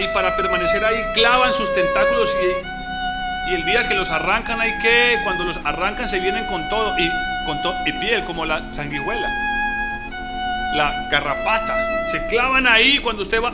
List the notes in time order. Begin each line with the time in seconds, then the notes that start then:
0.00 E5
1.17 C#5
2.62 F#5
4.43 G#5
5.65 F#5
8.91 G#5
10.10 F#5
11.26 E5